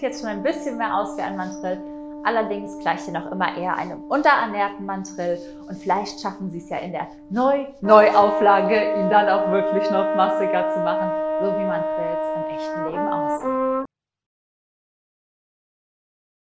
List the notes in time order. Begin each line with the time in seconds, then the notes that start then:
0.00 D4
7.84 D#4
12.94 D4
13.41 C4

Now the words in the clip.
jetzt schon ein bisschen mehr aus wie ein Mantrill, Allerdings gleicht er noch immer eher einem unterernährten Mantrill und vielleicht schaffen sie es ja in der Neu-Neuauflage, ihn dann auch wirklich noch massiger zu machen, so wie Mantrills im echten Leben aussehen.